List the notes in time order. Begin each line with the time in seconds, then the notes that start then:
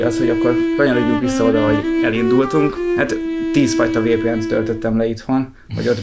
0.00 E4
0.92 D4
1.22 C4
1.52 D4
1.82 E4
2.14 F#4
2.42 G4
2.75 F4
3.07 E4